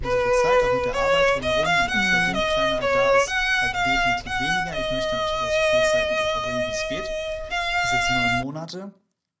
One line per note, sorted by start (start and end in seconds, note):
0.03 0.92 B4
0.92 1.39 C#5
1.42 1.65 D#5
1.65 1.88 F5
1.88 2.33 F#5
2.33 2.80 D#5
2.81 3.27 C#5
3.27 3.73 F#5
3.73 4.20 F5
4.26 4.72 F#5
4.72 7.50 D#5
7.50 8.43 F5